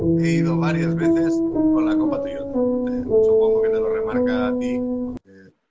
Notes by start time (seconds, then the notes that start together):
0.00 E3
1.00 E4
1.54 D#4
2.04 C#4
2.53 B3
3.09 A3
4.11 B3